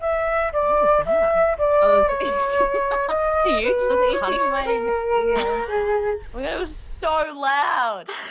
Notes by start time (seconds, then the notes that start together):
0.00 E5
0.52 D5
1.05 E5
1.58 D5
2.08 C#5
3.08 D#5
3.63 B4
4.12 C#5
4.65 A#4
5.68 G#4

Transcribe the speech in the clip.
What was that? I was itching. are you I just was itching punched- my ear. Oh my God, it was so loud.